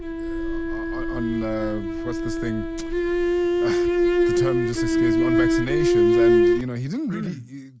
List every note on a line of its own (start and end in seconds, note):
0.00 2.92 E4
2.92 4.74 F4
4.74 5.65 E4
5.68 6.59 F4